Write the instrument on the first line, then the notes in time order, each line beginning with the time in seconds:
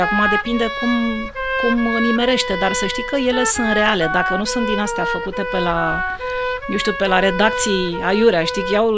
oboe
0.00 G#4
0.43 C#5
1.34 C5
1.76 C#5
2.19 B4
3.30 A4
3.53 G#4
3.99 F#4
4.44 B4
4.84 A#4
5.31 B4
5.74 F#4
6.19 B4
6.61 C#5
7.04 B4
7.92 A#4
8.40 B4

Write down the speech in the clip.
Acum depinde cum, cum nimerește, dar să știi că ele sunt reale. Dacă nu sunt din astea făcute pe la eu știu, pe la redacții aiurea, știi, iau,